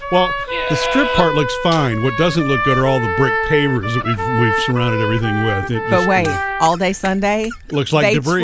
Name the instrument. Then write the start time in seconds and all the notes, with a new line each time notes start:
oboe
0.00 C#5
0.47 B4
1.90 C#5
2.38 D5
2.84 A4
3.82 D5
4.03 E5
4.17 A4
4.74 B4
5.22 G4
5.73 A4
6.23 G4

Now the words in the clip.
Well, the strip part looks fine. What doesn't look good are all the brick pavers that we've we've surrounded everything with. It just, But wait, you know, all day Sunday? Looks like they debris.